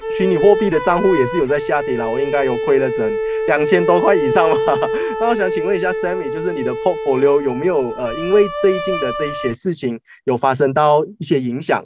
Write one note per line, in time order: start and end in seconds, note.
0.00 0.71 A4
0.71 1.44 B4
1.47 8.05 A4
8.05 9.51 D5